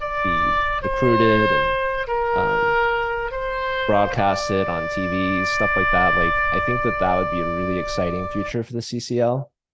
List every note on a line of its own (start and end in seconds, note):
0.00 0.81 D5
0.81 2.06 C5
2.07 3.31 A#4
3.31 4.14 C5
4.16 8.52 D5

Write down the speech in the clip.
be recruited and um, broadcasted on TV, stuff like that. Like I think that that would be a really exciting future for the CCL.